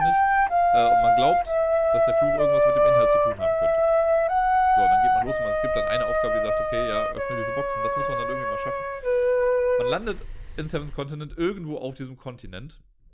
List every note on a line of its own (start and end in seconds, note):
0.00 0.48 G5
0.48 1.44 F5
1.45 2.38 E5
2.38 3.33 D5
3.38 4.28 E5
4.28 5.23 F#5
5.25 7.15 D#5
7.16 9.03 C#5
9.03 9.98 B4